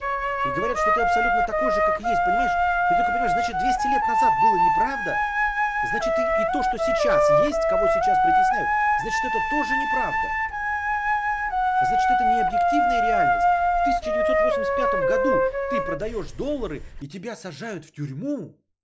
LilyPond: \new Staff \with { instrumentName = "flute" } { \time 4/4 \tempo 4 = 120 cis''4. dis''8 f''4 dis''4 | f''2. fis''8 gis''8 | a''4.~ a''16 gis''2~ gis''16 | e''4 fis''8 e''8 d''4 e''4 |
fis''4 gis''4 a''2~ | a''4 gis''2 fis''4~ | fis''4 f''2. | dis''4 cis''4 c''4 cis''4 | }